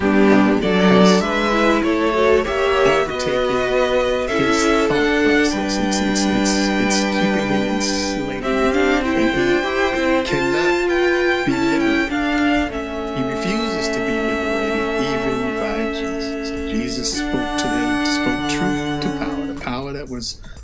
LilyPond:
<<
  \new Staff \with { instrumentName = "violin" } { \time 4/4 \tempo 4 = 98 g'4 d''4 e''4 cis''4 | e''4 dis''2 e''4 | fis''4 g''2.~ | g''4.~ g''16 e''8 f''8 g''4~ g''16~ |
g''8. a''4 g''4 a''8 g''8 f''16~ | f''8. e''2.~ e''16~ | e''1 | fis''1 | }
  \new Staff \with { instrumentName = "violin" } { \time 4/4 d'4 a'4 b'4 a'4 | cis''4 b'2 a'4~ | a'4 b'2.~ | b'4.~ b'16 g'4 c''4~ c''16~ |
c''4.~ c''16 b'4 a'4~ a'16~ | a'1~ | a'1~ | a'1 | }
  \new Staff \with { instrumentName = "viola" } { \time 4/4 b4 d'4. e'4 fis'8 | g'4 fis'2 e'4 | d'1~ | d'4.~ d'16 c'8 d'8 e'8 f'8 g'16~ |
g'16 e'8 f'2 e'4 d'16~ | d'8. cis'2.~ cis'16~ | cis'1 | d'2. cis'4 | }
  \new Staff \with { instrumentName = "cello" } { \time 4/4 g4 fis4 gis4 a4 | ais4 b2 cis'4 | d'4 g2.~ | g4.~ g16 c'4. d'8 e'16~ |
e'16 c'8 f'2 cis'4 d'16~ | d'8. a2.~ a16~ | a1 | d'2 d2 | }
>>